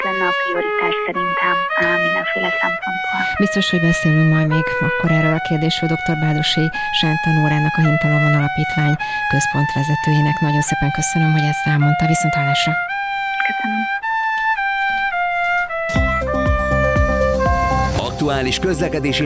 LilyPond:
\new Staff \with { instrumentName = "trumpet" } { \time 4/4 \tempo 4 = 107 cis''4 gis'4 cis''4 dis''4 | e''4 fis''4 dis''2 | b'4 e''8 fis''2~ fis''8 | gis''2 e''4 fis''4 |
gis''4 a''2 g''4~ | g''4 f''2 g''4~ | g''4 a''4 g''4 f''4 | e''4 d''2 c''4 | }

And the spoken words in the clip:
lenne a prioritás szerintem mindenféle szempontból. Biztos, hogy beszélünk majd még akkor erről a kérdésről dr. Bádosi Sántanórának a Hintalomon Alapítvány központvezetőjének. Nagyon szépen köszönöm, hogy ezt elmondta. Viszont hallásra. Köszönöm. Aktuális közlekedési